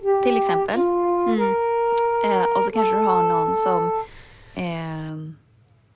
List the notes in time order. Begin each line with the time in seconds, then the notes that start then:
0.00 G4
0.70 F4
1.36 A#4
2.72 A4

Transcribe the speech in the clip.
till exempel. Eh, och så kanske du har någon som eh,